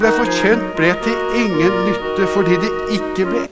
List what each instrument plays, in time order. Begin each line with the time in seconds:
0.00 bassoon D#3, clarinet D#4, oboe F#4, flute A#4
0.21 bassoon F3, oboe G#4
0.49 bassoon F#3, oboe A#4, flute D#5
0.73 bassoon G#3, clarinet F4
0.99 bassoon A#3, clarinet F#4
1.49 bassoon A#2, clarinet F4, flute D5
1.97 bassoon D#3, clarinet F#4, flute D#5
2.97 bassoon D#4
3.21 bassoon C#4, clarinet F4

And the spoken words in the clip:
ble forkjent, ble til ingen nytte fordi de ikke ble